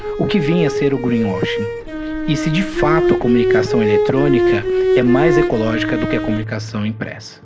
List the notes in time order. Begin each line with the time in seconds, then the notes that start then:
0.00 G#4
0.93 A#4
1.85 D#4
2.75 F4
3.22 F#4
3.65 G#4
4.15 F4
4.62 F#4
5.06 F4
5.50 D#4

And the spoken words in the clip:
o que vem a ser o greenwashing e se de fato a comunicação eletrônica é mais ecológica do que a comunicação impressa.